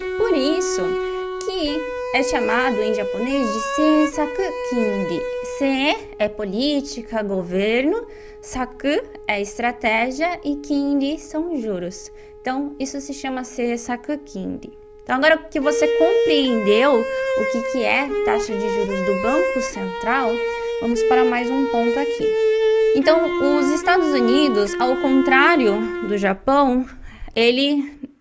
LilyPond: \new Staff \with { instrumentName = "violin" } { \time 4/4 \tempo 4 = 73 fis'2 b'2 | cis''4 b'2 gis'4~ | gis'1~ | gis'1~ |
gis'2. ais'4 | c''2 gis'8 ais'8 c''4 | ais'4. a'8 ais'4 a'4 | f'4 fis'4 f'2 | }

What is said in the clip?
Por isso que é chamado em japonês de seisaku kindi. Se é política, governo, saku é estratégia e kindi são juros. Então, isso se chama seisaku kindi. Então, agora que você compreendeu o que, que é taxa de juros do Banco Central, vamos para mais um ponto aqui. Então, os Estados Unidos, ao contrário do Japão, ele